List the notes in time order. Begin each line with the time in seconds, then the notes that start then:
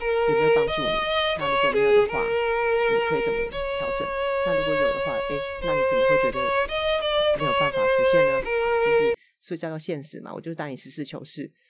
0.00 A#4
0.67 D#5
1.39 C#5
1.73 G#4
2.08 A#4
3.51 C#5
5.61 C5
6.32 C#5
6.68 D#5
7.01 D5
7.39 C#5
7.72 C5
8.44 A#4